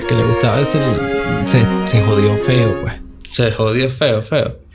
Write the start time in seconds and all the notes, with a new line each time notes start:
0.00 A#3 F4 A#4 C#5
0.49 C4 D#4 D#5
0.75 G#4
0.96 C#4 F5
1.42 F#3 A#4 D#5
1.67 C4
1.81 A#3
1.90 G#3 C4 G#4
2.39 C#3 F4 C#5